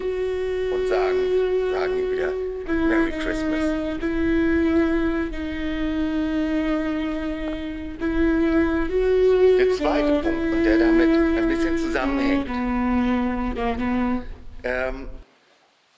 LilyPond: \new Staff \with { instrumentName = "viola" } { \time 4/4 \tempo 4 = 135 fis'1~ | fis'2 e'4 dis'4~ | dis'4 e'2. | dis'1~ |
dis'2 e'2 | fis'2 d'4 e'4~ | e'2. cis'4 | b2~ b8 ais8 b4 | }